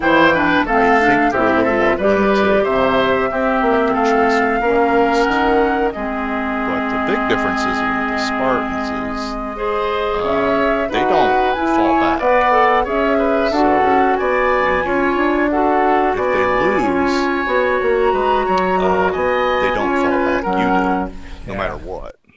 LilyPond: <<
  \new Staff \with { instrumentName = "flute" } { \time 4/4 \tempo 4 = 91 g''4 f''4 e''4 d''4 | e''2 f''2 | fis''4 dis''2.~ | dis''2.~ dis''8 e''8~ |
e''8 fis''4 gis''4 fis''4 e''8~ | e''8 fis''4 gis''2 fis''8~ | fis''8 gis''2~ gis''8 ais''4~ | ais''4 gis''2 fis''4 | }
  \new Staff \with { instrumentName = "oboe" } { \time 4/4 c''8 b'8 a'4 g'8 a'8 b'4 | c''4 g'4 a'4 ais'4~ | ais'4 gis'2.~ | gis'2~ gis'8 c''4 cis''8~ |
cis''8 b'4. cis''8 d''4 cis''8 | b'8 a'4 d''4 cis''4 a'8~ | a'8 d''4 cis''2 b'8 | cis''8 ais'8 dis''4 cis''8 b'8 ais'4 | }
  \new Staff \with { instrumentName = "clarinet" } { \time 4/4 e'8 d'8 c'8 d'8 e'8 f'8 g'4~ | g'4 c'2 cis'4~ | cis'4 c'2.~ | c'2~ c'8 gis'4.~ |
gis'8 fis'4 e'4 b'8 a'8 gis'8~ | gis'8 fis'2 f'4 fis'8~ | fis'4. f'4 fis'4.~ | fis'2 f'4 cis'4 | }
  \new Staff \with { instrumentName = "bassoon" } { \time 4/4 e4 a4 c'4 g4 | c4 c'8 ais8 a4 ais4 | dis4 gis2.~ | gis2.~ gis8 cis'8~ |
cis'8 dis'4 e'4 b4 cis'8~ | cis'8 d'8 cis'8 b4 cis'8 d'4~ | d'8 b4 cis'4 b8 ais8 gis8 | fis4 b4 cis'4 fis4 | }
>>